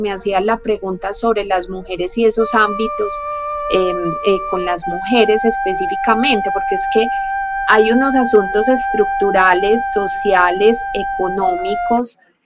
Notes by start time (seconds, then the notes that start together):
0.00 A#4
2.37 D5
4.81 G5
11.39 F5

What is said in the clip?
me hacías la pregunta sobre las mujeres y esos ámbitos em, eh, con las mujeres específicamente, porque es que hay unos asuntos estructurales, sociales, económicos,